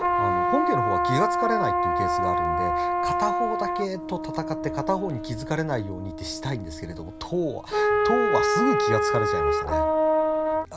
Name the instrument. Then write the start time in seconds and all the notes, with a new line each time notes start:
trombone
0.00 F4
3.86 D#4
7.71 G#4
9.69 D#4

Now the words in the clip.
あの、本家の方は気がつかれないっていうケースがあるんで、片方だけと戦って片方に気づかれないようにってしたいんですけれども、塔は、塔はすぐ気がつかれちゃいましたね。